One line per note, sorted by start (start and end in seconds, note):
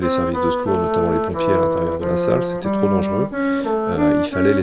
0.01 0.33 C4
0.33 0.65 B3
0.65 1.31 A3
1.32 1.98 E3
2.00 2.63 F3
2.63 3.28 G3
3.31 3.63 C#4
3.63 3.96 A3
3.96 4.29 D4
4.31 4.61 C#4